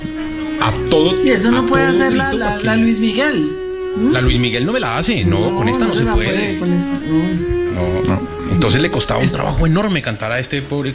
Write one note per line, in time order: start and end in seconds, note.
0.00 0.72 D#4
0.72 1.45 F#4
1.45 2.19 F4
2.21 5.17 F#4
5.19 6.28 F4
6.28 6.65 D#4
6.66 7.00 C#4
7.00 7.37 D#4
7.38 7.75 F4
7.77 8.13 F#4
8.13 9.61 G#4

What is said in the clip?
a todo. Y eso no puede todo hacer la, grito la, para que- la Luis Miguel. La Luis Miguel no me la hace. No, con esta no, se, la puede. con esta, no. No, Entonces le costaba un trabajo enorme cantar a este pobre.